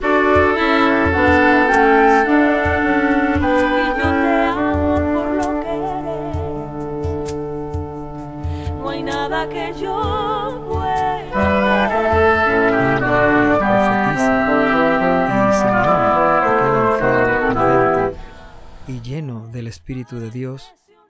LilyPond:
<<
  \new Staff \with { instrumentName = "flute" } { \time 4/4 \tempo 4 = 106 d''4 e''4 fis''4 g''4 | fis''2 g''2 | fis''1~ | fis''1~ |
fis''1 | e''8 fis''16 g''16 e''2 d''4~ | d''4 e''2 d''4~ | d''4 c''4. b'16 a'16 g'4 | }
  \new Staff \with { instrumentName = "oboe" } { \time 4/4 a'1~ | a'2 b'4 a'4~ | a'1~ | a'1~ |
a'1 | b'4 a'4. g'8 fis'4 | g'2.~ g'8. f'16 | e'2 fis'4 e'4 | }
  \new Staff \with { instrumentName = "clarinet" } { \time 4/4 fis'4 e'4 d'4 cis'4 | d'2. e'4 | d'1~ | d'1~ |
d'1~ | d'2 cis'4 d'4 | b4 c'2~ c'8 b8~ | b4. a4 b16 c'16 b4 | }
  \new Staff \with { instrumentName = "bassoon" } { \time 4/4 d'4 cis'4 b4 a4 | d'4 cis'4 b4 cis'4 | d'2 d2~ | d1~ |
d1 | g4 a4 a,4 d4 | g4 c8 d8 e8 f8 g4 | gis8 e8 a4 dis4 e4 | }
>>